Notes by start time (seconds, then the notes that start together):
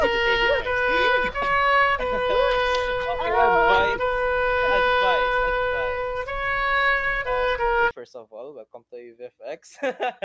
0.00 A#4
0.65 B4
1.34 C#5
1.98 B4
3.32 A#4
3.99 B4
6.26 C#5
7.25 B4
7.58 A#4